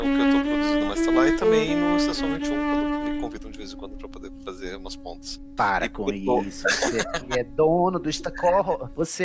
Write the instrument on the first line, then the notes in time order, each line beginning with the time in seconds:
viola
0.01 C#4
0.45 D4
0.95 E4
1.41 A3
1.67 D4
2.16 C#4
2.39 D4
3.34 C#4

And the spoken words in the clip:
o que eu estou produzindo mais tá lá, e também no Estação 21, quando me convidam de vez em quando para poder fazer umas pontas. Para com isso, você é dono do Estacorro. Você